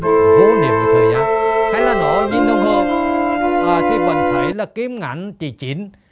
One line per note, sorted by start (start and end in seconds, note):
0.00 2.28 A3
0.00 1.13 E4
0.00 1.12 A4
0.00 1.13 C5
1.12 1.71 A4
1.12 3.38 C5
1.12 2.27 E5
1.72 2.29 G4
2.29 4.52 D4
2.29 2.85 F4
2.29 4.52 F5
2.85 3.37 E4
3.37 4.51 F4
3.37 4.52 B4